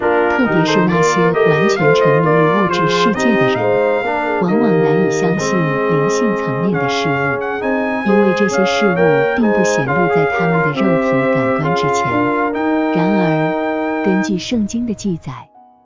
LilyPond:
<<
  \new Staff \with { instrumentName = "trumpet" } { \time 4/4 \tempo 4 = 134 ais'4. c''8 d''4 dis''4 | f''8 dis''8 d''4 c''4 dis''4 | f''2 dis''2~ | dis''2. f''4~ |
f''8 fis''8 gis''2 f''4 | g''4 gis''4 f''2 | e''2 f''2 | g''1 | }
  \new Staff \with { instrumentName = "horn" } { \time 4/4 f'4 g'8 a'8 ais'2 | c''4 ais'4 gis'4 g'4 | c''4 ais'8 gis'8 g'2 | gis'1~ |
gis'2 c''4 cis''4~ | cis''4 c''4 gis'4 ais'4 | c''2 gis'4 ais'4~ | ais'1 | }
  \new Staff \with { instrumentName = "trombone" } { \time 4/4 d'4 dis'4 f'4 g'4 | f'2. dis'4~ | dis'4 d'4 ais2 | c'2. cis'4~ |
cis'4 dis'4 gis'2 | ais'4 dis'4 f'8 gis'8 g'8 f'8 | g'2 f'2 | dis'1 | }
  \new Staff \with { instrumentName = "tuba" } { \time 4/4 ais4 dis4 ais4 a8 g8 | a4 ais4 f4 c'4 | gis4 ais4 dis2 | gis2. cis'4~ |
cis'4 c'4 gis4 cis'4 | ais4 gis4 cis'2 | c'2 cis'4 d'4 | dis'1 | }
>>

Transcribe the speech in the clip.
特别是那些完全沉迷于物质世界的人，往往难以相信灵性层面的事物，因为这些事物并不显露在他们的肉体感官之前。然而，根据圣经的记载，